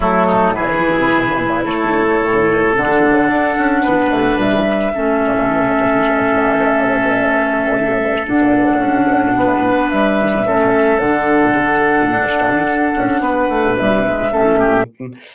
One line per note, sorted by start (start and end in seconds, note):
0.00 0.54 F#3
0.00 0.53 A3
0.00 0.26 E4
0.00 0.54 A4
0.26 0.53 D#4
0.54 1.64 E3
0.54 2.76 E4
0.54 1.65 G#4
0.54 1.65 B4
1.65 2.20 A3
1.65 3.82 A4
1.65 2.75 C#5
2.21 2.76 A2
2.76 3.29 D3
2.76 4.93 D4
2.76 4.40 F#5
3.29 3.56 D4
3.58 3.85 C#4
3.82 4.10 B3
3.82 4.92 B4
4.10 4.37 A3
4.37 4.92 G3
4.37 8.26 E5
4.93 8.27 A3
4.93 8.23 C#4
4.93 9.34 A4
8.25 10.45 D4
8.25 8.78 D4
8.25 9.90 F#5
8.78 9.33 C#4
9.36 9.91 B3
9.36 10.46 B4
9.90 10.47 G3
9.90 10.99 E5
10.45 10.99 A3
10.45 11.00 C#4
10.45 13.21 A4
10.99 12.09 D3
10.99 14.31 D4
10.99 13.74 F#5
12.10 12.92 D4
12.95 13.20 C#4
13.20 13.47 B3
13.20 14.32 B4
13.48 13.76 A3
13.76 14.06 G3
13.76 14.84 E5
14.06 14.32 G#3
14.31 14.84 A3
14.31 14.84 C#4
14.31 14.59 A4
14.59 14.84 G4